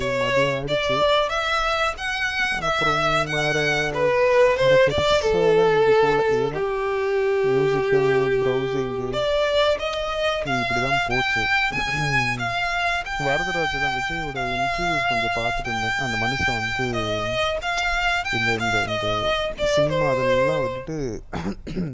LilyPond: \new Staff \with { instrumentName = "violin" } { \time 4/4 \tempo 4 = 92 cis''4 d''4 e''4 fis''4 | e''4 fis''4 b'4 c''8 d''8 | a'2 g'2~ | g'2 d''4 dis''4 |
f''4 g''4 gis''4 f''4 | g''2 f''2 | g''2 dis''4 f''4 | g''8 f''8 dis''4 d''8 c''4. | }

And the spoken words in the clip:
மதியம் ஆயிடுச்சு. அப்புறம் வேறு வேறு பெருசாலாம் இன்றைக்கி போகல. இதே தான் மியூசிக்கு ப்ரௌசிங்கு இப்படி தான் போச்சு. வரதராஜ் தான் விஜயோட இன்டர்வியூஸ் கொஞ்சம் பார்த்துட்டு இருந்தேன். அந்த மனுஷன் வந்து இந்த இந்த இந்த சினிமா அதெல்லாம் விட்டுட்டு